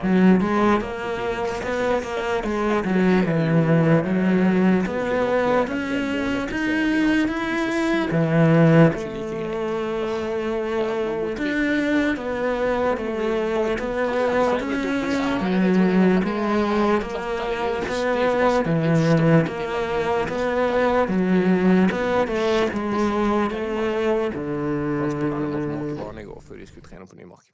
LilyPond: \new Staff \with { instrumentName = "cello" } { \time 4/4 \tempo 4 = 74 fis8 gis8 ais4 b8 ais8 gis8 fis8 | e4 fis4 b4 cis'4 | dis'4 e'4 e4 a4~ | a2 d'4 b4 |
a4 b4 cis'4 fis4 | gis4 ais4 b4 e4 | ais4 b4 fis4 b8 a8 | gis4 a4 d2 | }